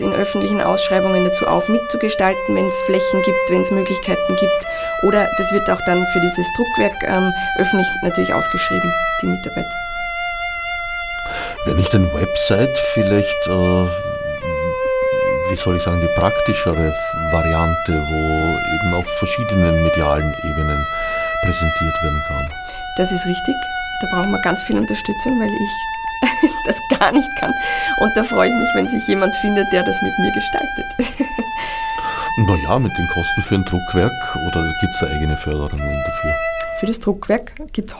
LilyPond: \new Staff \with { instrumentName = "violin" } { \time 4/4 \tempo 4 = 52 d''2 c''4. d''8 | e''4 f''8 a''8 g''4 e''4 | f''2 d''2~ | d''8 c''4 d''4 e''4 f''8~ |
f''8 d''4 e''2 fis''8~ | fis''4. a''2 g''8~ | g''8 f''8 g''2 a''4~ | a''8 g''8 fis''2 e''4 | }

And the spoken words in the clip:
in öffentlichen Ausschreibungen dazu auf, mitzugestalten, wenn es Flächen gibt, wenn es Möglichkeiten gibt. Oder das wird auch dann für dieses Druckwerk ähm, öffentlich natürlich ausgeschrieben, die Mitarbeit. Wäre nicht eine Website vielleicht, äh, wie soll ich sagen, die praktischere Variante, wo eben auf verschiedenen medialen Ebenen präsentiert werden kann? Das ist richtig. Da brauchen wir ganz viel Unterstützung, weil ich das gar nicht kann. Und da freue ich mich, wenn sich jemand findet, der das mit mir gestaltet. Naja, mit den Kosten für ein Druckwerk oder gibt es da eigene Förderungen dafür? Für das Druckwerk gibt es